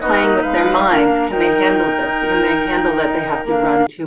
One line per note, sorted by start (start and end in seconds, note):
0.00 0.21 B3
0.00 0.88 D#4
0.00 0.41 F#4
0.00 0.43 D#5
0.21 0.43 A#3
0.41 0.88 G#3
0.41 0.84 B4
0.41 1.29 F5
0.88 1.29 A#3
0.88 1.31 D4
0.88 3.87 A#4
1.29 3.02 D#3
1.29 3.46 D#4
1.29 3.46 G5
3.05 3.44 D#4
3.44 3.87 A#3
3.44 3.87 D4
3.44 3.87 F5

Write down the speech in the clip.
playing with their minds. Can they handle this? Can they handle that they have to run two